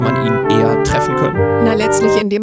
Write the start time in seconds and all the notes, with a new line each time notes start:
0.00 C3 E4 G4 C5
0.24 B4
0.42 D3 A3 A4
0.68 G4
0.87 D4 F#4 A4
1.09 C4
1.32 G2 A#3 D4 G4
1.77 G3 D4 G4 A#4
2.00 D#4 C5